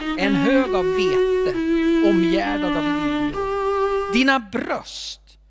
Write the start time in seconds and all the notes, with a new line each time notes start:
0.00 D#4
0.18 C#4
0.65 F#4
1.53 E4
2.43 D4
3.33 G4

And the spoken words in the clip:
är en hög av vete, omgärdad av liljor. Dina bröst